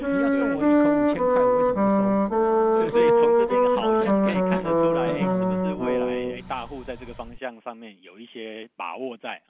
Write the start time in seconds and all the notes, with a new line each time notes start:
0.00 C#4
0.58 D4
1.16 B3
1.74 G3
2.29 A3
2.92 A#3
3.48 B3
3.81 A3
4.05 G3
4.33 F#3
4.63 E3
5.18 F#3
5.76 B2